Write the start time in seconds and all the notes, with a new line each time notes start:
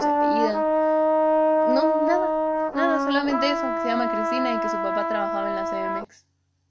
0.00 D4
0.52 D#4
2.72 C#4
3.29 E4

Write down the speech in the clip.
se apellida. No, nada. Nada, solamente eso, que se llama Cristina y que su papá trabajaba en la CMX.